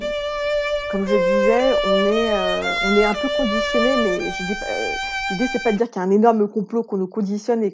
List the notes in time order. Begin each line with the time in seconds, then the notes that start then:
0.00 D5
1.06 C5
1.59 D5
2.11 D#5
2.61 F5
3.13 D5
4.19 G5